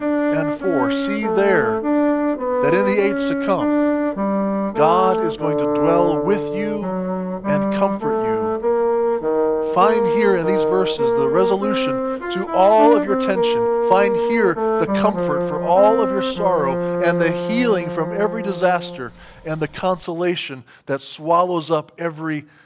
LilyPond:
\new Staff \with { instrumentName = "bassoon" } { \time 4/4 \tempo 4 = 101 d'4 cis'4 a4 d'4 | b4 cis'4 d'4 g4 | a4 d2~ d8 fis8~ | fis8 g4 a4 ais4 dis8~ |
dis8 ais4 dis4 ais4 c'8~ | c'8 f'8 e'8 d'8 c'8 ais4.~ | ais8 a8 g8 f4 c'4 f8~ | f1 | }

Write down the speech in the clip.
and 4. See there that in the age to come, God is going to dwell with you and comfort you Find here in these verses the resolution to all of your tension. Find here the comfort for all of your sorrow and the healing from every disaster and the consolation that swallows up every